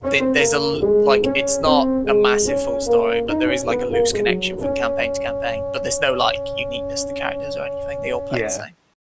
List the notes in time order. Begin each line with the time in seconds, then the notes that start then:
0.03 C#4
0.19 C4
0.37 A#3
0.81 G#3
1.23 C#4
1.65 C4
2.04 G#3
2.46 C#4
2.86 A#3
3.28 D#4
3.46 C#4
3.68 B3
3.91 A#3
4.12 G#3
4.26 F#3
4.60 C#4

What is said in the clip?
There's a like it's not a massive full story, but there is like a loose connection from campaign to campaign. But there's no like uniqueness to characters or anything. They all play Yeah. the same.